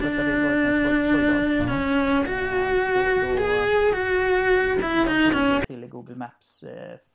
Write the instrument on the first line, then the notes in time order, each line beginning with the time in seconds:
cello
0.00 D4
1.68 C#4
2.25 F#4
3.37 G#4
3.93 F#4
4.81 E4
5.06 D#4
5.33 C#4